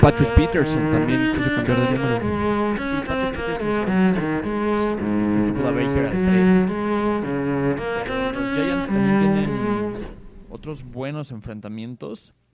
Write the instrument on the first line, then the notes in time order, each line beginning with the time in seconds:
cello
0.00 A#3
0.56 D#3
1.09 D#4
1.37 D4
1.68 C4
1.95 A#3
2.20 G#3
2.77 C#4
3.06 C4
3.35 A#3
3.60 G#3
3.87 F#3
4.18 D#3
4.43 G#3
5.00 G#2
5.55 C#3
6.12 F#3
6.68 G#3
7.22 C#3
7.77 A#3
8.08 C4
8.34 C#4
8.88 G3
9.45 G#3